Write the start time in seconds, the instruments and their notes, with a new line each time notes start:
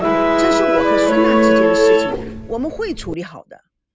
0.00 double bass G#3, clarinet E4 E5, violin B4
0.84 clarinet D5
1.06 double bass A3, clarinet C#5
1.61 violin A4